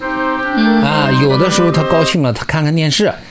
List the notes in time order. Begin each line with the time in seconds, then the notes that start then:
0.00 C4 D#4 G4 C5
0.41 D4 G5
0.64 A#3
0.86 G#3 D#4 C5
1.27 G3 G4 B4 D5
1.69 C4 C5 D#5